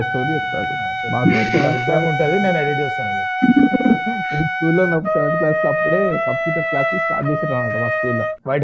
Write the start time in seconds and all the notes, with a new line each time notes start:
0.00 F#5
5.04 D#5
6.11 E5
7.24 D#5